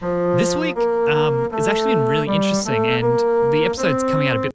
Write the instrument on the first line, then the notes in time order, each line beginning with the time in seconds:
bassoon
0.01 F3
0.75 A#3
1.51 A3
2.26 G3
2.64 A3
3.00 A#3
3.76 C4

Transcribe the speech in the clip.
this week um, it's actually been really interesting, and the episode's coming out a bit